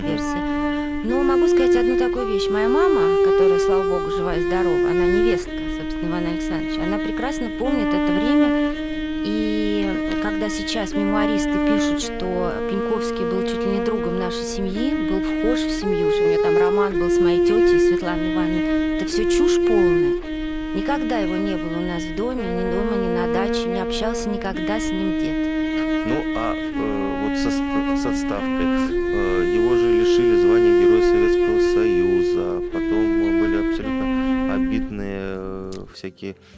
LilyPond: \new Staff \with { instrumentName = "viola" } { \time 4/4 \tempo 4 = 55 d'4 f'4 g'2 | f'4 dis'2 d'4 | dis'2 d'4 ais4~ | ais4. dis'4 gis'4 f'8~ |
f'8 dis'4 f'4 dis'4.~ | dis'8 ais2 dis'4.~ | dis'8 cis'4. c'8 f'4.~ | f'2 e'4 c'4 | }